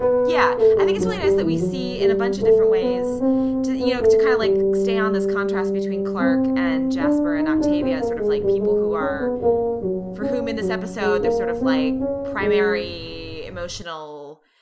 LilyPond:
\new Staff \with { instrumentName = "tuba" } { \time 4/4 \tempo 4 = 150 b4. a8 g8 fis8 g8 e8 | fis4 g4 a4 b4 | c'4. b8 a4 g4~ | g2.~ g8 c'8~ |
c'4. d'4 dis'8 d'8 c'8 | ais8 gis8 g8 gis4 cis'8 b8 ais8~ | ais8 fis4 cis'4 fis4 gis8 | ais4 c'4 cis'4 gis4 | }